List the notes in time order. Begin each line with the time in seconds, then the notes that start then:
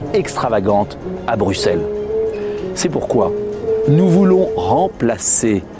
0.00 C#3
1.03 F#3
1.56 G#3
2.07 A3
2.32 G#3
2.60 F#3
3.08 G#3
3.62 A3